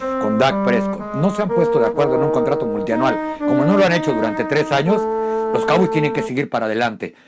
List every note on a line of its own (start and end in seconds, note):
0.00 0.47 C4
0.48 0.97 G3
0.98 1.46 G#3
1.48 1.93 A#3
1.93 2.89 D#3
2.89 3.38 D#4
3.39 3.87 D4
3.88 4.85 D#4
4.85 6.29 A3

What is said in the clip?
con Dak Prescott, no se han puesto de acuerdo en un contrato multianual, como no lo han hecho durante tres años, los Cowboys tienen que seguir para adelante.